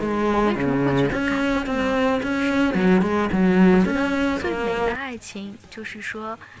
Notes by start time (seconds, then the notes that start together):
0.00 G#3
0.55 C#3
1.12 C#4
1.66 C4
2.22 C#4
2.74 F#3
3.01 G#3
3.32 F#3
3.85 C#4
4.40 A#3